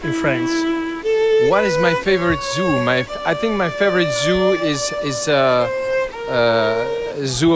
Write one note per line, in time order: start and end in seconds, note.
0.02 1.03 E4
1.03 1.52 A4
1.52 2.02 B4
2.05 3.06 C#5
3.07 5.58 D5
5.58 6.09 C5
6.12 7.12 A#4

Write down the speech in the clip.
in France? What is my favorite zoo? My I think my favorite zoo is is uh, uh, zoo